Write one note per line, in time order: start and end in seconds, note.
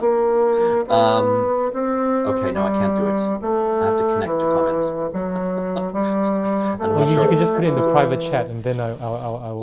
0.00 0.85 A#3
0.86 1.71 B3
1.73 2.53 C4
2.53 3.38 G3
3.41 4.24 A3
4.24 5.09 E3
5.13 5.92 F#3
5.92 6.77 G3
6.78 7.62 A3
7.63 8.47 E3